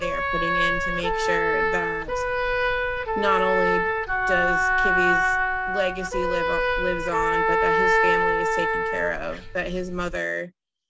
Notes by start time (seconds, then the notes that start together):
0.00 C#5
1.03 A4
2.08 B4
3.06 A4
4.07 F#4
6.11 B4
7.11 A4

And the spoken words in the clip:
they are putting in to make sure that not only does Kivy's legacy live lives on, but that his family is taken care of, that his mother,